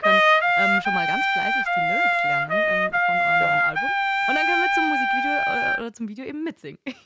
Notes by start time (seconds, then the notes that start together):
0.02 D#5
0.41 F5
0.84 G5
1.65 F5
2.49 D#5
2.92 F5
3.75 G5